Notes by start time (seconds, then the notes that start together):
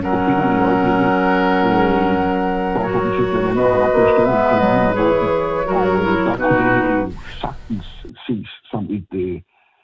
0.00 F#3 C#4 A#4 F#5
2.82 F#4 C#5
3.54 B3 B4 D#5
3.92 A#3
4.22 G#3 B3 E5
4.59 F#3 D#5
4.92 E3 G#4 C#5
5.64 F#3 F#4 A#4
6.01 E4
6.34 B2 D#4 F#4 B4